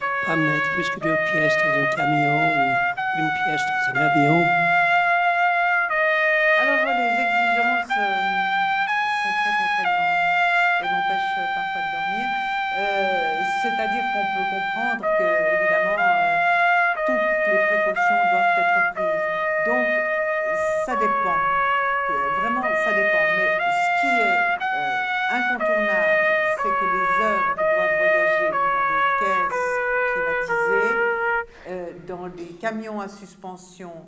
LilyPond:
\new Staff \with { instrumentName = "trumpet" } { \time 4/4 \tempo 4 = 61 cis''4 dis''4 f''4 fis''4 | f''2 dis''4 f''4 | g''4 gis''4 f''4 g''4~ | g''2.~ g''16 dis''8.~ |
dis''16 f''4 dis''4 f''4 dis''8.~ | dis''4~ dis''16 cis''4.~ cis''16 dis''4 | f''4 fis''4 dis''4 cis''4 | dis''4 cis''4 b'4 ais'4 | }